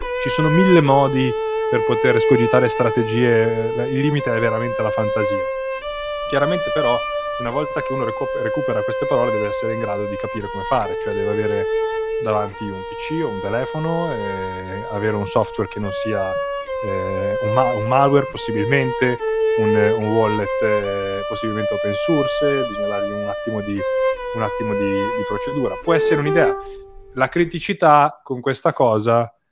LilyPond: \new Staff \with { instrumentName = "violin" } { \time 4/4 \tempo 4 = 72 b'4 a'2.~ | a'4 c''2 d''4~ | d''4 c''2.~ | c''8 ais'8 a'2 ais'4~ |
ais'2. cis''4 | c''2 ais'4 a'4 | ais'8 c''8 d''2.~ | d''8 c''8 b'2 a'8 g'8 | }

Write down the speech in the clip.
Ci sono mille modi per poter scogitare strategie, il limite è veramente la fantasia. Chiaramente però una volta che uno recu- recupera queste parole deve essere in grado di capire come fare, cioè deve avere davanti un PC o un telefono, eh, avere un software che non sia eh, un, ma- un, malware possibilmente, un, un wallet eh, possibilmente open source, bisogna dargli un attimo, di, un attimo di, di procedura. Può essere un'idea. La criticità con questa cosa